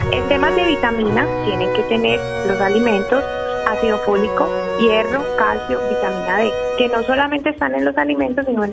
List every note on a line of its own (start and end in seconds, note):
0.00 1.02 F#3
0.00 1.04 F#4
0.00 1.02 A#4
0.00 1.03 C#5
1.02 2.06 B2
1.02 2.06 D#4
1.02 2.06 F#4
1.02 2.07 B4
2.06 3.10 A#3
2.06 7.23 F#4
2.06 3.60 C#5
2.06 3.10 F#5
3.10 4.11 B3
3.10 4.14 D#5
3.60 4.63 B4
4.11 5.15 F#3
4.11 5.18 C#5
4.63 5.14 A#4
5.15 7.23 B3
5.15 7.22 B4
5.15 7.23 D#5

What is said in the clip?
En temas de vitaminas, tienen que tener los alimentos ácido fólico, hierro, calcio, vitamina D, que no solamente están en los alimentos, sino en